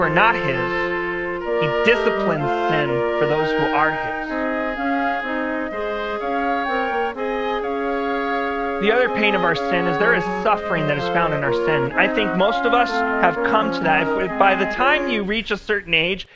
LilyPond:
<<
  \new Staff \with { instrumentName = "flute" } { \time 4/4 \tempo 4 = 126 c''2. d''4 | dis''4 f''4 d''4 g''4~ | g''4 dis''4 f''4 dis''4~ | dis''4 f''4 g''4 gis''4 |
f''2~ f''8 fis''8 gis''4 | f''8 fis''8 gis''4 dis''4 f''8 dis''8 | cis''4 dis''4 f''4. dis''8 | cis''4 dis''2 cis''4 | }
  \new Staff \with { instrumentName = "oboe" } { \time 4/4 a'2. ais'4~ | ais'4 c''4 ais'2~ | ais'4 gis'2. | c''4 cis''2 dis''4 |
cis''2. dis''4 | cis''2 c''2 | ais'4 gis'8 fis'8 f'2~ | f'4 ais'4 gis'2 | }
  \new Staff \with { instrumentName = "clarinet" } { \time 4/4 f'1 | g'4 f'2 dis'4~ | dis'2 cis'4 dis'4 | gis'2 ais'4 gis'4~ |
gis'1~ | gis'2. a'4 | f'4 dis'4 cis'4 c'4 | cis'2 c'4 f'4 | }
  \new Staff \with { instrumentName = "bassoon" } { \time 4/4 f2. ais4 | a8 g8 a4 ais4 dis4 | dis'4 c'4 cis'4 c'4 | gis4 cis'4 c'8 ais8 c'4 |
cis'2. c'4 | cis'4 f8 fis8 gis8 fis8 f4 | ais4 c'4 cis'4 a4 | ais8 f8 fis8 dis8 gis4 cis4 | }
>>